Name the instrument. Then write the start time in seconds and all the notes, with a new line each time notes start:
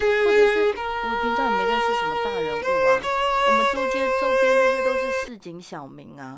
violin
0.00 G#4
0.76 A#4
2.62 C5
3.02 C#5
3.75 C5